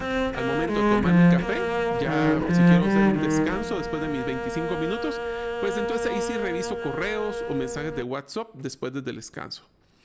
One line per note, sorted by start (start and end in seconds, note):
0.00 0.34 C4
0.34 0.68 A#3
0.68 1.03 G#3
1.04 1.39 F3
1.41 2.05 A#3
2.05 2.40 D#3
2.48 2.81 F3
2.81 3.14 G3
3.14 3.49 D#3
3.51 8.02 A#3